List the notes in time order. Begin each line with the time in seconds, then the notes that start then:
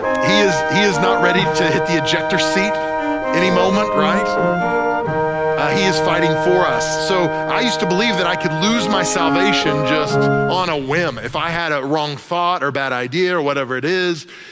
0.00 C4 D#4 C5 G#5
0.24 D4
0.46 D#4 A#4 G5
0.89 A#3 D4 F5
1.39 D#3 D#4 G5
2.30 D#4
2.98 D4
3.21 C4 C5
3.47 A#3
3.69 G#3 D#5
3.92 G3
4.12 G#3 F5
4.39 F3
4.59 A#3 D4 A#4
5.04 D#3 D#4 G5
8.70 C4 G#4 D#5
9.15 C#4 F5
9.62 G#3 C4 D#5
10.08 C#3 G#3 F5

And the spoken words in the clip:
he, is, he is not ready to hit the ejector seat any moment, right? Uh, he is fighting for us. So I used to believe that I could lose my salvation just on a whim. If I had a wrong thought or bad idea or whatever it is,